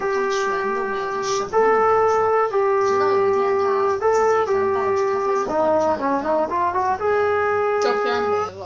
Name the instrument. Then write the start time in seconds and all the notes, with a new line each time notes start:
trombone
0.00 G4
1.52 A4
2.50 G4
4.00 A4
4.46 G4
5.48 D#4
5.99 C#4
6.23 D#4
6.49 F4
6.73 F#4
6.99 G#4